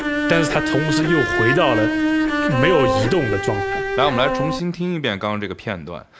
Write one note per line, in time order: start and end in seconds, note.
0.00 0.51 D4
0.54 1.04 D#4
1.06 1.56 F4
1.56 2.29 D#4
2.29 2.51 D4
2.51 3.02 C4
3.07 4.09 G4
4.10 4.59 C4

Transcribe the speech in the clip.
但是它同时又回到了。没有移动的状态。来，我们来重新听一遍刚刚这个片段。